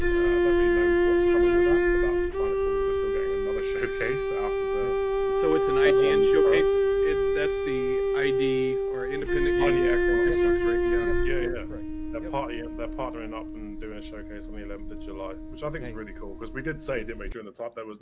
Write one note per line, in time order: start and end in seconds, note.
0.00 2.31 F4
2.32 9.25 G4
9.26 11.53 F4
11.53 17.30 D#4